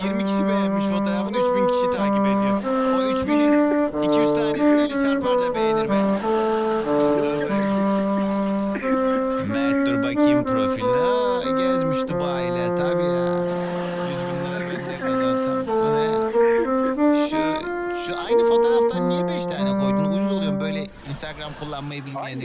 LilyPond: \new Staff \with { instrumentName = "bassoon" } { \time 4/4 \tempo 4 = 92 g2 b4 g4 | c'4 d'4 d4 d'8 cis'8 | b8 a8 g8 a4 d4 g8~ | g4. c'4 cis'4 d'8 |
c'8 b4 c'4 f4.~ | f2. c'4 | a4 ais8 c'8 d'8 dis'8 f'4 | ais4 f4 g2 | }